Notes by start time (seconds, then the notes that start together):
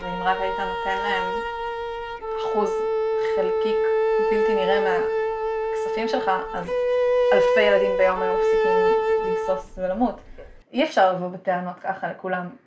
0.00 A#4
2.20 A4
6.67 B4
8.14 A4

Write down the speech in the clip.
ואם רק היית נותן להם אחוז חלקיק בלתי נראה מהכספים שלך, אז אלפי ילדים ביום היו מפסיקים לגסוס ולמות. אי אפשר לבוא בטענות ככה לכולם.